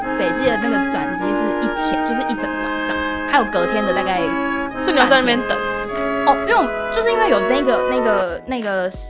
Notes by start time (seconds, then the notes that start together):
0.00 C4 D#4 G#4 G#5
0.58 C#4
0.90 D#4
1.18 D4 F4 A#4
1.75 D#4 G5
2.36 G#3 C5 G#5
3.51 C4 G#4 D#5
3.82 F#4
4.12 C#4 E4 C#5
4.69 C4 D#4 D#5
5.29 G#3 G#4 C5
5.87 C#4 C#5 E5
6.49 G#3 B4
7.06 A#3 F#4 C#5
7.64 B3 B4 D#5
7.95 A4